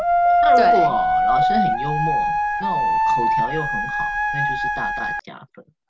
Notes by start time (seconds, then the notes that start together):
0.00 F5
0.87 F#5
1.74 G#5
2.60 A5
3.47 G#5